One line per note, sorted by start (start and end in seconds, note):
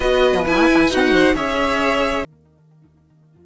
0.00 0.45 B3
0.00 0.45 F#4
0.00 1.12 B4
0.00 0.45 D#5
0.46 0.90 E4
0.46 0.91 G#5
0.90 1.34 D#4
0.90 1.35 F#4
0.90 1.35 F#5
1.12 1.34 C5
1.34 2.25 C#4
1.34 2.25 G#4
1.34 2.25 C#5
1.34 2.25 E5